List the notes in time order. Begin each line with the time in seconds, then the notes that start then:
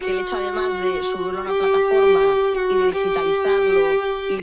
0.01 F#4
1.47 G4
2.55 F#4
2.93 G4